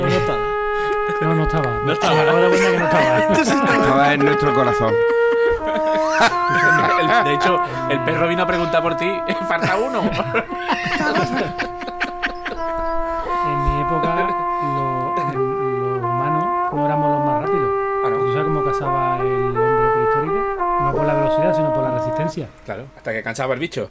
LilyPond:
\new Staff \with { instrumentName = "trombone" } { \time 4/4 \tempo 4 = 86 gis'2. ais'4 | dis'4 cis'4 gis'4 ais'4 | dis'4 f'2 e'4~ | e'2. f'4~ |
f'2 e'4 f'4~ | f'2 g'4 f'4 | d'4 g'2 f'8 g'8 | a'4 g'8 f'8 dis'2 | }